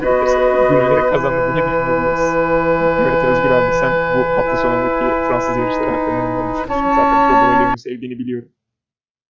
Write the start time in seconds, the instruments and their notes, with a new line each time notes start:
0.00 bassoon B3, clarinet F#4, oboe B4, flute D#5
1.09 bassoon E3, clarinet E4, flute G#5
4.45 bassoon E4
5.56 bassoon D#4
6.68 bassoon C#4, oboe C#5, flute A5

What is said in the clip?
bitirse de gönülleri kazandı diye düşünebiliriz. Evet Özgür abi sen bu hafta sonundaki Fransız yarışları hakkında neler düşünüyorsun? Zaten Troboro Leon'u sevdiğini biliyorum.